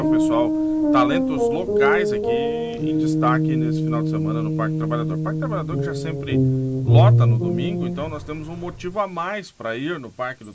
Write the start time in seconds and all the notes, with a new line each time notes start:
0.00 D#4
0.82 D4
1.09 C4
1.37 A#3
1.67 G#3
2.23 A#3
2.78 D#3
5.72 C#3
6.30 C3
6.86 A#2
7.39 F3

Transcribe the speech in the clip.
O pessoal, talentos locais aqui em destaque nesse final de semana no Parque Trabalhador. Parque Trabalhador que já sempre lota no domingo, então nós temos um motivo a mais para ir no Parque do